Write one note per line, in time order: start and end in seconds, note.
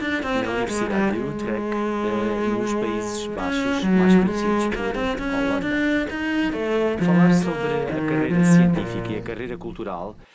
0.00 0.22 D4
0.22 0.44 C4
0.44 0.67 A#3
0.68 0.90 G#3
0.90 1.12 G3
1.12 3.38 G#3
3.38 3.81 C#4
3.81 4.26 F#3
4.26 4.71 G#3
4.75 4.95 A#3
4.95 5.17 C4
5.18 5.62 C#4
5.62 6.07 D4
6.09 6.52 D#4
6.52 6.97 A3
6.99 7.41 F3
7.41 7.87 A#3
7.91 8.29 D#3
8.29 8.74 F3
8.79 9.24 A#2